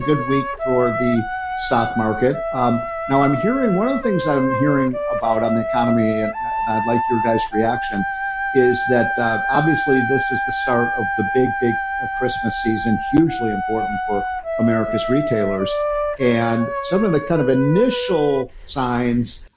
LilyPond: \new Staff \with { instrumentName = "flute" } { \time 4/4 \tempo 4 = 104 cis''4 e''4 fis''2 | e''2. c''4~ | c''8 d''8 e''2 a''4~ | a''4 g''2.~ |
g''1~ | g''2. fis''4~ | fis''4 e''2 d''4 | cis''2 b'2 | }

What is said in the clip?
good week for the stock market. Um, now I'm hearing one of the things I'm hearing about on the economy, and, and I'd like your guys' reaction, is that uh, obviously this is the start of the big, big uh, Christmas season, hugely important for America's retailers. And some of the kind of initial signs